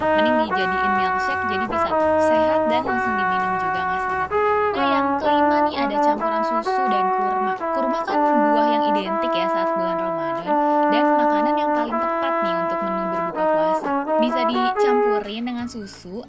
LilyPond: \new Staff \with { instrumentName = "trombone" } { \time 4/4 \tempo 4 = 126 dis'4 fis'2~ fis'8 e'8 | dis'2 fis'2~ | fis'4 gis'4 cis'4 d'4 | cis'8 d'8 e'4 fis'2 |
e'4 d'2 e'4~ | e'2 d'2~ | d'4 e'2. | dis'4 cis'8 dis'8 e'8 fis'8 gis'4 | }